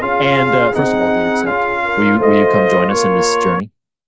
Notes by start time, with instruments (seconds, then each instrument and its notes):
0.00 tuba C#4, trombone F4, horn G#4, trumpet F5
0.73 tuba C4, trombone D#4, trumpet F#5
1.45 tuba C#4, trombone F4, trumpet F5
1.84 horn A#4
2.17 tuba A3, horn C5, trumpet D#5
2.88 tuba A#3, horn A#4, trumpet C#5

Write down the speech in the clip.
And uh, first of all, do you accept? Will you will you come join us in this journey?